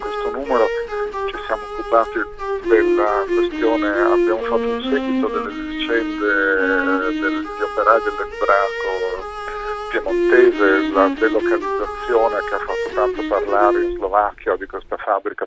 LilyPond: \new Staff \with { instrumentName = "viola" } { \time 4/4 \tempo 4 = 137 gis'4 ais'4 gis'8 g'8 gis'4~ | gis'4. g'8 f'4 g'8 f'8 | dis'4 f'4 ais4 c'4 | ais8 dis'2~ dis'8 cis'4 |
dis'4 gis'2 ais'4~ | ais'4 gis'2 f'4 | dis'4 cis'8 dis'8 f'8 g'8 gis'4~ | gis'4 ais'8 fis'8 dis'8 gis'16 fis'16 f'4 | }